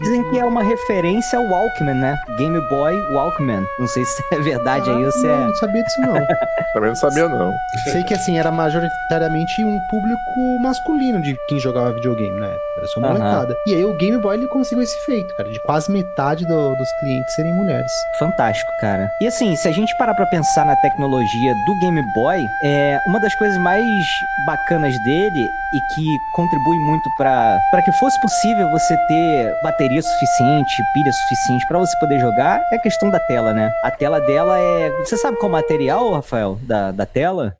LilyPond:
\new Staff \with { instrumentName = "flute" } { \time 4/4 \tempo 4 = 53 b'4 fis''4 dis''4 cis''4 | d''4 e''4 fis''2~ | fis''2 d''2~ | d''2~ d''8 e''4.~ |
e''4. f''8 g''8 gis''4 g''8~ | g''2. a''4 | g''4 f''4 e''8 f''8 g''4 | f''4 e''4 d''8. c''16 ais'4 | }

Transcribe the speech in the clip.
dizem que é uma referência ao Walkman, né? Game Boy Walkman. Não sei se é verdade aí ou se não, é. não sabia disso, não. Também não sabia, não. Sei que assim, era majoritariamente um público masculino de quem jogava videogame na época. Era só molecada. E aí o Game Boy ele conseguiu esse feito, cara, de quase metade do- dos clientes serem mulheres. Fantástico, cara. E assim, se a gente parar pra pensar na tecnologia do Game Boy, é uma das coisas mais bacanas dele e que contribui muito para que fosse possível você ter bateria suficiente, pilha suficiente para você poder jogar, é a questão da tela, né? A tela dela é. Você sabe qual material, Rafael, da, da tela?